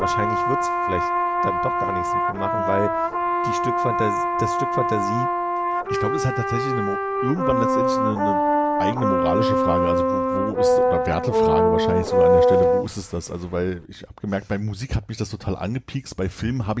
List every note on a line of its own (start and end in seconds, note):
0.00 2.34 F4
2.34 3.12 E4
3.12 5.85 F4
5.85 7.37 G4
7.37 8.15 C4
8.17 8.95 D4
8.99 10.53 C4
10.53 11.28 B3
11.28 12.06 A3
12.07 12.85 B3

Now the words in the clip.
Wahrscheinlich wird's vielleicht dann doch gar nichts mit mir machen, weil die Stück Fantasie, das Stück Fantasie Ich glaube, das ist halt tatsächlich eine, Mo- irgendwann letztendlich eine, eine eigene moralische Frage, also wo, wo ist, oder Wertefrage wahrscheinlich sogar an der Stelle, wo ist es das? Also weil ich habe gemerkt, bei Musik hat mich das total angepiekst, bei Filmen habe